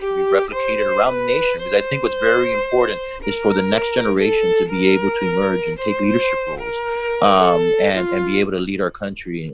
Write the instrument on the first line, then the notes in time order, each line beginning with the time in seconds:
violin
0.00 G4
0.51 C5
1.07 B4
1.58 C5
3.22 A#4
4.18 A4
4.68 A#4
5.76 C5
6.58 A#4
7.39 A4
7.95 F4